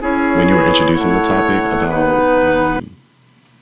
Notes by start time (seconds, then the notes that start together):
0.00 C#4 E4 G#4 C#5
0.46 B3
0.93 A3 C#5 F#5
1.88 B3 D#4 B4